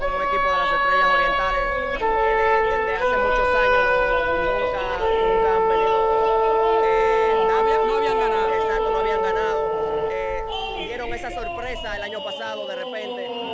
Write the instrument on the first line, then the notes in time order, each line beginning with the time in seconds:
oboe
0.00 C#5
2.00 A4
3.00 B4
4.99 A4